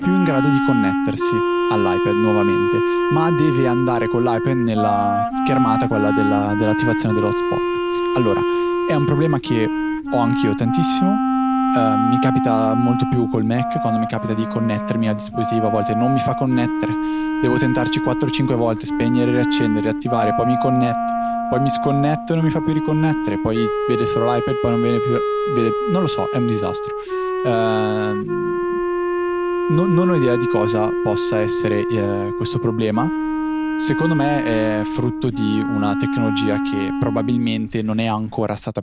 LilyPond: \new Staff \with { instrumentName = "clarinet" } { \time 4/4 \tempo 4 = 51 cis'4 f'2. | ais8 c'8 cis'8 dis'8 f'2 | dis'8 cis'8 c'2~ c'8 ais8 | gis4 ais4 dis'2 |
d'4 ais2 dis'4 | gis'2. fis'4 | f'1 | dis'2 cis'2 | }